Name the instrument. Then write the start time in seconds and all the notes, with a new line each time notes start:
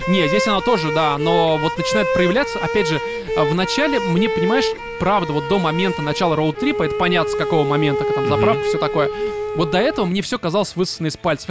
violin
0.00 C5
0.57 A#4
1.17 A4
1.49 A#4
1.76 C5
2.34 A#4
3.26 A4
3.57 A#4
4.15 A4
4.77 A#4
6.54 G#4